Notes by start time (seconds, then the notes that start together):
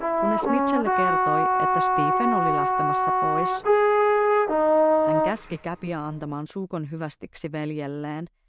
0.00 E4
0.44 C#4
0.85 F#4
3.65 G#4
4.48 D#4